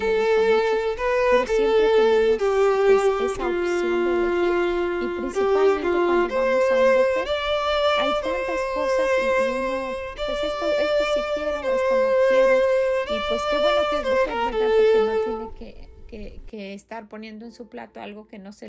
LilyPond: \new Staff \with { instrumentName = "violin" } { \time 4/4 \tempo 4 = 124 a'2 b'4 a'4~ | a'4 g'2 f'4~ | f'2. g'4 | f'4 c''2 d''4~ |
d''4 c''2.~ | c''4 d''2. | c''2. d''4~ | d''4 c''8 ais'8 a'2 | }